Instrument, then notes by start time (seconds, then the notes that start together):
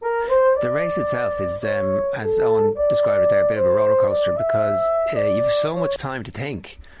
horn
0.01 A#4
0.28 C5
0.55 D5
1.62 C#5
2.21 A4
2.75 D5
3.56 C5
4.10 D5
4.36 E5
5.15 D5
5.73 C#5